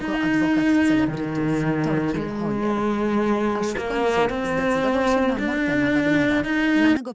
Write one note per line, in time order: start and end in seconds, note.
0.00 1.07 D#4
1.07 2.14 D#3
2.14 3.75 G#3
3.76 4.29 A#3
4.29 5.36 C4
5.39 6.44 D4
6.44 6.97 D#4